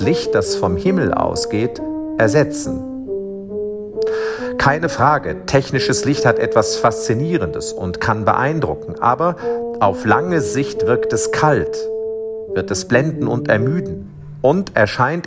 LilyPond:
\new Staff \with { instrumentName = "tuba" } { \time 4/4 \tempo 4 = 137 ais8 a8 g4 c'4 ais4 | dis'4 d'4 c'4 g4 | gis4 a4 b4 cis'4 | fis4 gis4 a2~ |
a1~ | a4. ais4 b8 a8 gis8~ | gis8 a2.~ a8~ | a8 g8 fis8 e8 d4 g4 | }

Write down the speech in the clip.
Licht, das vom Himmel ausgeht, ersetzen. Keine Frage, technisches Licht hat etwas Faszinierendes und kann beeindrucken, aber auf lange Sicht wirkt es kalt, wird es blenden und ermüden und erscheint